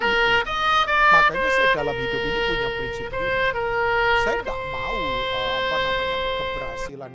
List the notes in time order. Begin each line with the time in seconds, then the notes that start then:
0.00 A#4
0.45 D#5
0.87 D5
1.33 C5
1.77 A#4
3.12 C5
3.53 A#4
4.45 C5